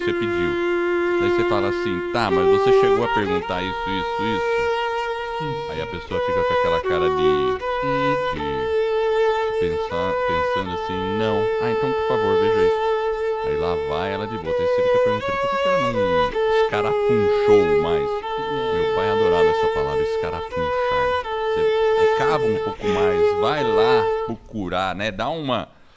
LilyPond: \new Staff \with { instrumentName = "violin" } { \time 4/4 \tempo 4 = 79 f'2. g'4 | ais'16 gis'16 ais'2.~ ais'8 | b'4 fis'4 b'4 a'4~ | a'4 b'4 a'2~ |
a'2. b'4 | cis''4 b'8 a'8 gis'2 | a'2. b'4 | a'2 gis'4 a'4 | }